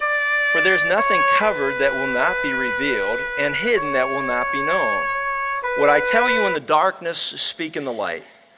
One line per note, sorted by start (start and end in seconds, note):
0.00 0.93 D5
0.96 1.39 C#5
1.39 3.74 B4
3.75 5.62 C#5
5.62 6.56 B4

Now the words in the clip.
for there's nothing covered that will not be revealed, and hidden that will not be known. What I tell you in the darkness, speak in the light